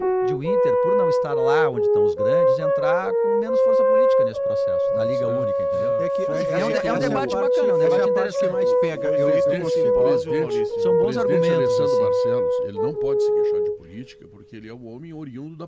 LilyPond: \new Staff \with { instrumentName = "horn" } { \time 4/4 \tempo 4 = 139 fis'4 b'2 ais'4 | gis'4 c''4 cis''8 c''8 ais'4 | c''2 cis''2~ | cis''1~ |
cis''8. b'2~ b'8 cis''8 b'16~ | b'8. cis''4. b'4. ais'16~ | ais'16 gis'8 ais'4 b'2~ b'16~ | b'4. a'8 gis'2 | }